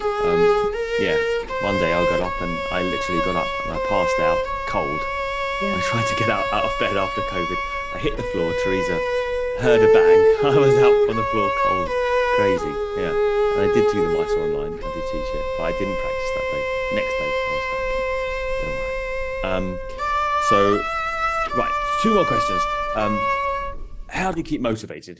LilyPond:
\new Staff \with { instrumentName = "viola" } { \time 4/4 \tempo 4 = 81 gis'4 ais'4 c''4 cis''4~ | cis''4 c''4 cis''2~ | cis''2. b'4~ | b'4 a'4 gis'4 cis''4 |
b'4 gis'2. | c''1~ | c''2. d''4 | e''4 d''2 cis''4 | }